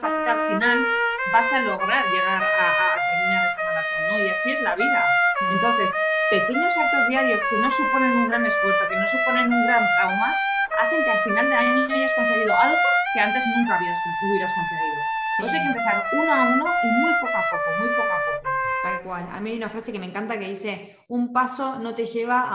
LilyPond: \new Staff \with { instrumentName = "trumpet" } { \time 4/4 \tempo 4 = 101 dis'4 ais'4 c''4 cis''4 | dis''4 f''4 dis''2 | f''4 cis''4 dis''4 f''4 | dis''8 cis''8 c''4 d''4 e''4 |
f''4 g''4 dis''4 d''4 | dis''4 f''4 g''4 a''4~ | a''2 g''8 f''8 e''4 | f''4 e''8 d''4. c''4 | }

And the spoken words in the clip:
pasito, al final vas a lograr llegar a, terminar esa maratón, ¿no? Y así es la vida. Mm. Entonces, pequeños actos diarios que no suponen un gran esfuerzo, que no suponen un gran trauma, hacen que al final de año hayas conseguido algo que antes nunca hubieras conseguido. Por eso hay que empezar uno a uno y muy poco a poco, muy poco a poco. Tal cual. A mí hay una frase que me encanta que dice, un paso no te lleva